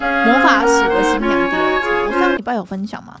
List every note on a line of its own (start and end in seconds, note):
0.00 0.90 C#4
0.00 0.29 C#4
0.00 0.60 G#4
0.00 0.58 F5
0.29 0.59 C4
0.58 1.18 A#3
0.58 0.89 A#4
0.58 1.18 F#5
0.89 1.19 D#4
0.89 1.19 C5
1.18 1.48 C#4
1.18 1.49 F4
1.18 2.09 C#5
1.18 2.37 G#5
1.51 1.80 D#4
1.51 1.80 F#4
1.80 2.09 F4
1.80 2.11 G#4
2.09 2.37 C#4
2.09 2.37 F4
2.09 2.37 C5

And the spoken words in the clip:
《魔法使的新娘》第二季。我上礼拜有分享吗？